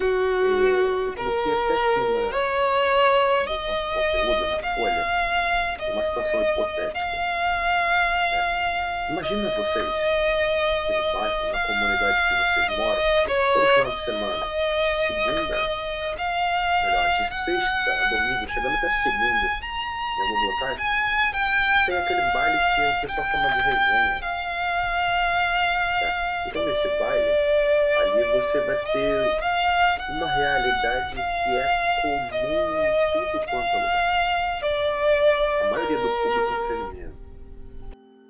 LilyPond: \new Staff \with { instrumentName = "violin" } { \time 4/4 \tempo 4 = 52 fis'4 ais'4 cis''4 dis''4 | f''4 dis''4 f''2 | dis''2 f''4 dis''8 cis''8 | dis''2 f''4 fis''4 |
gis''4 ais''4 gis''8 g''8 f''4 | g''4 f''2 d''4~ | d''4 dis''8 f''8 fis''4 f''4 | dis''4 f''4 d''4 ais'4 | }